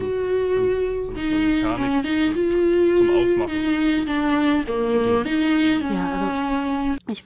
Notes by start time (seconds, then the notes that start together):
0.00 F#4
1.16 D#4
1.76 C#4
2.04 D#4
2.34 F4
3.47 D#4
4.06 D4
4.67 A#3
5.25 D#4
5.80 C#4